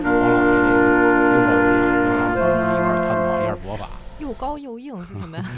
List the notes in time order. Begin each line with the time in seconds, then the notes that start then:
0.00 A#2 D4 F4 A#4
2.35 F3 A3 C5